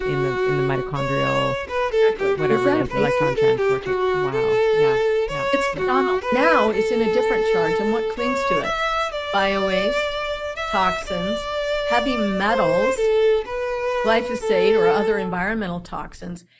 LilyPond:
\new Staff \with { instrumentName = "violin" } { \time 4/4 \tempo 4 = 125 fis'2 cis''4. b'8 | a'8 g'8 fis'4 b'4 a'8 g'8 | fis'4 a'2 cis''4 | fis'4 b'4 a'2~ |
a'4 cis''4 e''4 d''4~ | d''2 e''4 d''4~ | d''2 c''4 a'4 | b'2 a'2 | }